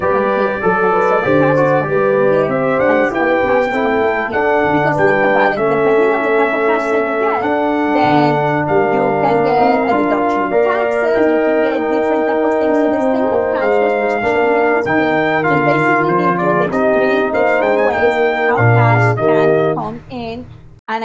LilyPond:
<<
  \new Staff \with { instrumentName = "trumpet" } { \time 4/4 \tempo 4 = 97 d''1 | e''8 fis''8 g''2 fis''4 | g''4 e''2. | fis''2 f''2~ |
f''2 g''2~ | g''2 f''2 | g''4 f''4 c''8 d''8 dis''4 | f''8 g''16 gis''16 g''4 f''4 dis''4 | }
  \new Staff \with { instrumentName = "horn" } { \time 4/4 b'4 a'8 b'8 c''4 b'4 | c''4 b'4 a'2 | b'4 a'2.~ | a'2 ais'2~ |
ais'4 d''4 dis''4 ais'4~ | ais'4 c''2 ais'4~ | ais'2~ ais'8 gis'8 g'4 | c''4 ais'4. gis'8 g'4 | }
  \new Staff \with { instrumentName = "trombone" } { \time 4/4 g'4 a'4 g'8 fis'8 g'4~ | g'2 e'4 d'4~ | d'4 cis'2. | d'2.~ d'8 dis'8 |
f'4 ais'2 dis'4~ | dis'2. d'4 | dis'4 f'2 dis'4~ | dis'2 d'4 ais4 | }
  \new Staff \with { instrumentName = "tuba" } { \time 4/4 g4 fis4 d4 g4 | c'8 d'8 e'8 b8 c'8 a8 d'8 d8 | g4 a2. | d'4 d4 g4 ais8 c'8 |
d'4 ais4 dis'2~ | dis'8 d'8 c'8 ais8 gis4 ais4 | dis4 d8 dis8 f4 c'4 | ais8 gis8 ais4 ais,4 dis4 | }
>>